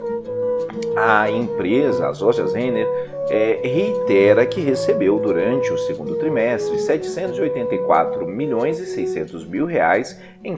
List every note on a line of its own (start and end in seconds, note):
0.00 0.23 A#4
0.24 0.71 B4
0.74 1.20 A#4
1.20 1.44 B4
1.44 1.67 A#4
1.67 2.14 B4
2.18 2.60 A#4
2.60 3.07 B4
3.10 3.53 C#5
3.53 4.59 B4
4.63 5.06 C#5
5.06 5.99 B4
6.02 6.47 A#4
6.47 6.94 G#4
6.94 7.17 F#4
7.20 8.37 B4
8.37 8.82 A#4
8.82 9.29 F#4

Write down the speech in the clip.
A empresa, as lojas Renner, é, reitera que recebeu durante o segundo trimestre 784 milhões e 600 mil reais em